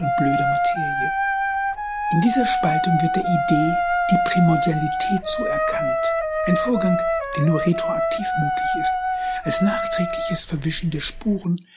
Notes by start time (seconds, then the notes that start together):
0.00 F5
0.75 G5
1.75 G#5
2.24 F#5
3.22 F5
4.69 F#5
5.22 D#5
5.71 E5
6.21 D#5
6.72 E5
7.20 C#5
7.44 D#5
7.71 E5
8.18 F#5
9.42 E5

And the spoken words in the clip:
und blöder Materie. In dieser Spaltung wird der Idee die Primordialität zuerkannt, ein Vorgang, der nur retroaktiv möglich ist, als nachträgliches Verwischen der Spuren,